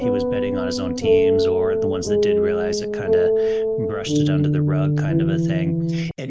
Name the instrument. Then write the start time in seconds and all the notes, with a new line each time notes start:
tuba
0.00 B3
1.02 A3
2.05 G#3
3.05 A3
4.06 D3
5.08 E3